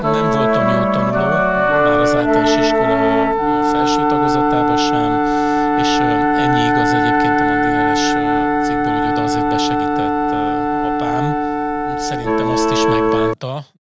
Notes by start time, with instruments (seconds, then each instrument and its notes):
0.00 clarinet A3, bassoon A3, oboe E4, flute C#5
0.58 bassoon G3
1.11 bassoon F#3, oboe F#4, flute D5
1.68 bassoon D3, clarinet D4
2.23 bassoon A3, oboe A4, flute E5
2.78 clarinet C#4
3.34 bassoon D3, clarinet D4, flute F#5
12.23 bassoon A3, clarinet E4, flute C#5